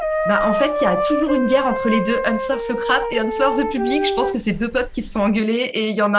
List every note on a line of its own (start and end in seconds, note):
0.00 0.62 D#5
0.62 1.24 D5
1.26 2.50 C5
2.50 3.12 A#4
3.12 3.75 A4
3.76 4.38 G4